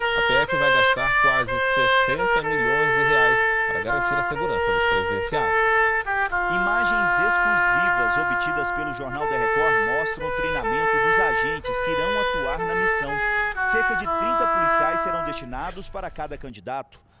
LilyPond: \new Staff \with { instrumentName = "oboe" } { \time 4/4 \tempo 4 = 124 ais'4 c''4 d''4 c''4~ | c''8 ais'8 a'2. | f'4 ais'2 a'4~ | a'8 g'8 f'2.~ |
f'2. a'4~ | a'4 b'4 a'2 | b'2 a'4 gis'4 | fis'4 e'2. | }